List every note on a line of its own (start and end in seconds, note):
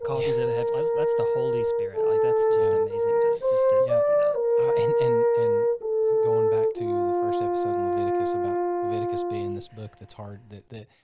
0.00 1.93 A#4
1.93 2.89 A4
2.89 3.38 A#4
3.40 3.88 C5
3.88 4.34 D5
4.34 5.79 A#4
5.81 6.75 A4
6.75 9.65 F4